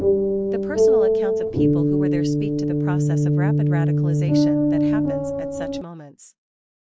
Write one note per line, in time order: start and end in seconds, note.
0.00 0.74 G3
0.74 1.52 A3
1.55 4.28 D3
4.28 5.04 D4
5.04 5.82 C#4